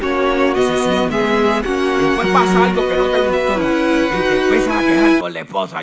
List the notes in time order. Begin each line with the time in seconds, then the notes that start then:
0.00 A#3 C#4 F#4 C#5
0.54 B3 D#5
1.08 G#3 G#4 E5
1.62 A#3 C#4 F#4 F#5
2.18 F#3 F#4 A#4
2.75 B3 B4 D#5
3.32 E5
3.54 C#4 E4 F#5
4.11 D#4 F#4
4.68 E4 G#5